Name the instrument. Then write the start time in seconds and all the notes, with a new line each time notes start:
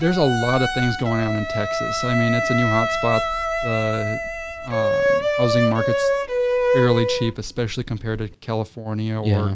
violin
0.00 F#5
1.04 E5
4.71 C#5
5.22 D5
5.75 C#5
6.28 B4